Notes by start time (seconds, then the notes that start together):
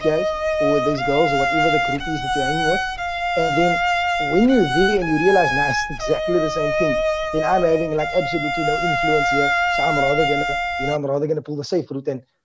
0.00 D#5
0.97 F5
2.00 F#5
2.97 F5
4.49 F#5
5.00 G#5
5.99 D#5
7.98 F5